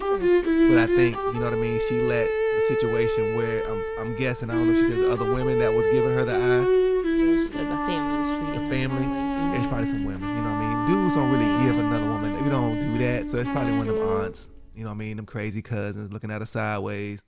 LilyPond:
\new Staff \with { instrumentName = "viola" } { \time 4/4 \tempo 4 = 134 g'8 f'8 e'4 f'8 g'8 a'4~ | a'1~ | a'2 e'4 fis'8 g'8 | a'2 fis'4.~ fis'16 e'16~ |
e'8. d'2. cis'16~ | cis'2~ cis'8. d'4~ d'16~ | d'1~ | d'2 cis'4 a4 | }